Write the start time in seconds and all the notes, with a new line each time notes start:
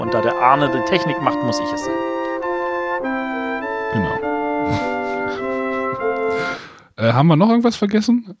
0.00 F4 C5 A5
0.65 E4
1.20 D4 D5 A#5
1.81 E4 G4 C5
2.40 F4 A5
3.01 C4 E4 G5
3.32 A#4
3.59 C#4 A4 A5
4.21 D4 F5
4.78 B3 G4
5.36 C4 E5
5.98 A3 A4 F5